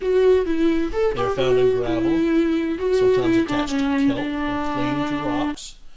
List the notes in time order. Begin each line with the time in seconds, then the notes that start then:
0.01 F#4
0.45 E4
0.92 A4
1.16 G4
1.37 F#4
1.86 E4
2.78 F#4
3.23 E4
3.47 D4
3.68 C#4
4.16 D4